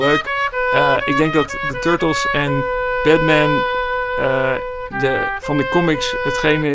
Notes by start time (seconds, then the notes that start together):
0.00 D#5
0.25 C#5
0.52 B4
0.99 C#5
1.23 D#5
1.48 C#5
1.73 B4
1.98 C#5
2.46 B4
4.91 G4
5.42 C5
5.92 B4